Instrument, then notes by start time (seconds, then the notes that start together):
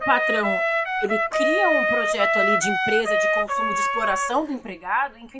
trumpet
0.00 D#5
0.43 E5
0.85 F#5
1.09 E5
1.32 D#5
2.18 E5
2.60 F#5
3.04 D#5
3.48 C#5